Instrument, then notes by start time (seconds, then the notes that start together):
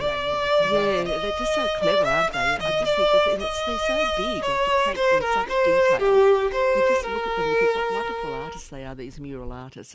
violin
0.00 D5
1.05 D#5
1.82 D5
2.04 E5
2.32 F5
2.59 D#5
2.84 D5
3.39 D#5
4.42 C#5
4.95 C5
5.20 A#4
5.49 C5
5.99 G4
6.52 C5
7.02 A#4